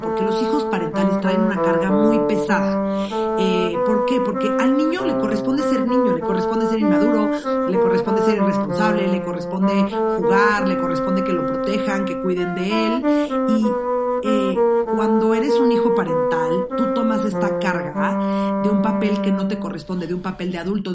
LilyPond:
\new Staff \with { instrumentName = "bassoon" } { \time 4/4 \tempo 4 = 97 a4. g8 fis8 e8 d4 | g4 a4 b4 c'4 | c4 c'8 b8 a4 d'4 | c'8 ais8 a8 g8 f4. g8 |
a8 ais8 c'2. | f'8 e'8 d'8 c'8 b4 c'8 ais8 | a4 ais4 b4 c'4 | f4 g2. | }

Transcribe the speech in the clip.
Porque los hijos parentales traen una carga muy pesada. Eh, ¿Por qué? Porque al niño le corresponde ser niño, le corresponde ser inmaduro, le corresponde ser irresponsable, le corresponde jugar, le corresponde que lo protejan, que cuiden de él y eh, cuando eres un hijo parental, tú tomas esta carga de un papel que no te corresponde, de un papel de adulto,